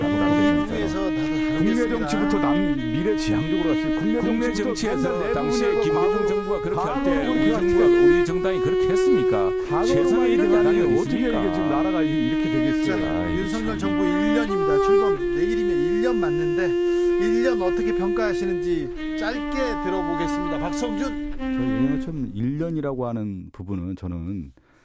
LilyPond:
\new Staff \with { instrumentName = "viola" } { \time 4/4 \tempo 4 = 87 d'4 dis'2 d'4 | dis'2. gis'4~ | gis'2 cis'8 dis'8 f'4 | fis'2 f'2 |
dis'1 | d'4 g'4 f'2~ | f'2.~ f'8 dis'8 | d'2. c'4 | }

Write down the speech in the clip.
2부에서 나도 국내 정치부터 남 미래 지향적으로 가시 국내, 국내 정치에서 당시에 김대중 정부가 그렇게 할 때 우리 정부가 우리 정당이 그렇게 했습니까? 세상에 이런 야당이 어떻게 이게 지금 나라가 이렇게 되겠어요? 자, 아이고, 윤석열 참. 정부 1년입니다. 출범 내일이면 1년 맞는데 1년 어떻게 평가하시는지 짧게 들어보겠습니다. 박성준 제가 얘기한 것처럼 1년이라고 하는 부분은 저는